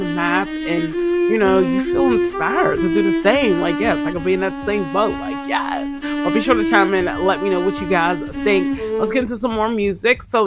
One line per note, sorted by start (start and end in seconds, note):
0.00 0.45 D4
0.45 0.91 D#4
0.92 1.38 F4
1.41 1.84 C4
1.84 2.31 F4
2.32 2.77 G4
2.77 3.23 E4
3.23 4.15 D4
4.15 6.00 C#4
6.01 6.44 D4
6.44 6.91 E4
6.91 8.30 D4
8.33 8.77 C#4
8.77 9.23 A3